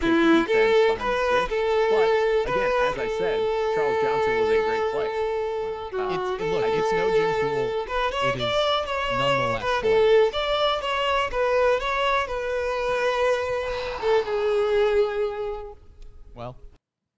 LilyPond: \new Staff \with { instrumentName = "violin" } { \time 4/4 \tempo 4 = 122 e'4 a'4 b'4 a'4~ | a'4 b'4 a'2~ | a'1 | fis'4 a'2. |
b'8 cis''8 d''4 cis''4. b'8 | a'4 d''4 cis''4 b'4 | cis''4 b'2.~ | b'8 a'8 gis'2. | }